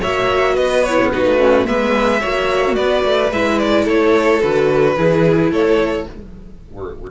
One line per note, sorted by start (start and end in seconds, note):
0.00 0.57 A#3
0.00 0.85 F#4
0.00 0.54 C#5
0.00 0.56 E5
0.54 1.25 B3
0.54 1.09 B4
0.54 0.83 D#5
0.83 1.12 E4
0.83 1.11 C#5
1.12 1.38 D#4
1.12 1.67 F#4
1.12 1.66 B4
1.25 1.66 A3
1.38 1.65 C#4
1.66 2.22 G#3
1.66 2.19 B3
1.66 2.20 B4
1.66 2.75 E5
2.19 2.76 A#3
2.19 3.29 F#4
2.19 2.75 C#5
2.75 3.04 B3
2.75 3.84 B4
2.75 3.30 D5
3.04 3.31 A3
3.31 3.86 G#3
3.31 4.41 E4
3.31 3.58 E5
3.58 3.86 D5
3.84 4.41 A3
3.84 4.94 A4
3.84 4.41 C#5
4.41 4.96 D3
4.41 4.96 F#4
4.41 5.51 B4
4.96 5.50 E3
4.96 6.07 E4
4.96 5.51 G#4
5.50 6.05 A3
5.50 6.07 A4
5.50 6.07 C#5